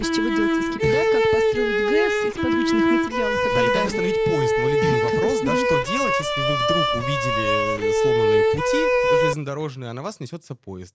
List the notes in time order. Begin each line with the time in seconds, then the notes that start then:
0.01 E4
0.79 A4
1.53 G#4
2.37 E4
3.10 B4
3.91 A4
5.45 B4
5.85 C#5
6.22 D5
7.00 C#5
7.80 A4
8.57 B4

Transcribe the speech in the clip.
из чего делается скипидар, как построить ГЭС из подручных материалов и Да, так и как далее. остановить поезд, мой любимый Как вопрос, да, что делать, если вы вдруг увидели э, сломанные пути железнодорожные, а на вас несется поезд.